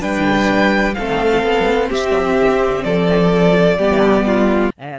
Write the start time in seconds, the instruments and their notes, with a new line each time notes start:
0.00 cello G3, viola D4, violin B4 G5
0.94 cello A3, viola C4, violin A4 F5
1.43 cello B3
1.89 cello C4, violin G4 E5
2.83 cello F3, violin A4 D5
3.77 cello G3, viola B3, violin G4
4.26 violin F4